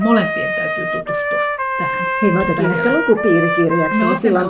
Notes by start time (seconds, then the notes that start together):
0.00 D#5
1.06 D5
1.58 C5
2.63 A#4
3.16 D5
3.69 C5